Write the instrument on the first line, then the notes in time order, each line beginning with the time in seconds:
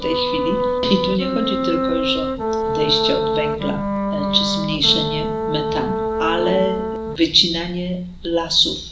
bassoon
0.00 B3
1.18 C4
2.38 A3
3.59 G3
4.81 A3